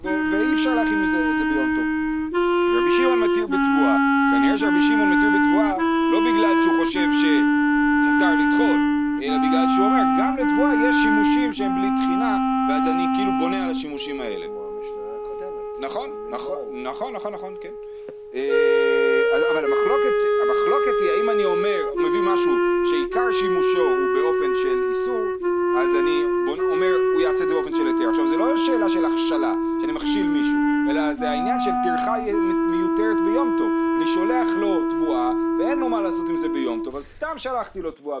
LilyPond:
\new Staff \with { instrumentName = "clarinet" } { \time 4/4 \tempo 4 = 52 dis'2 f'4 cis'4 | d'4 e'4 d'2 | c'4 d'4 c'2 | gis'1 |
ais'4 gis'2 f'4 | fis'2 f'4 fis'4 | e'2 d'4 b4 | e'1 | }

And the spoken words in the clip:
ו- ואי אפשר להכין מזה, את זה ביום טוב. רבי שמעון מתיר בתבואה, כנראה שרבי שמעון מתיר בתבואה לא בגלל שהוא חושב שמותר לטחון, אלא בגלל שהוא אומר גם לתבואה יש שימושים שהם בלי טחינה ואז אני כאילו בונה על השימושים האלה. כמו המשנה הקודמת. נכון. נכון, נכון, נכון, נכון, כן. אה, אבל המחלוקת, המחלוקת היא האם אני אומר, מביא משהו שעיקר שימושו הוא באופן של איסור, אז אני בוא, אומר, הוא יעשה את זה באופן של היתר. עכשיו זה לא שאלה של הכשלה, שאני מכשיל מישהו, אלא זה העניין של טרחה מיותרת ביום טוב. אני שולח לו תבואה, ואין לו מה לעשות עם זה ביום טוב, אז סתם שלחתי לו תבואה